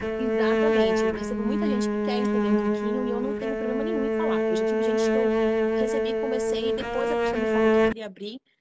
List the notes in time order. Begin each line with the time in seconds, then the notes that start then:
0.01 A3
1.14 G#3
3.40 A3
6.82 A#3
7.34 A3